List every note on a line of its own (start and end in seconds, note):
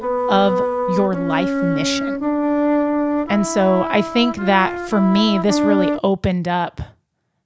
0.00 1.09 B3
1.11 2.19 C#4
2.19 3.26 D4
3.26 4.35 E4
4.36 4.90 F4
4.90 5.44 E4
5.47 5.99 D4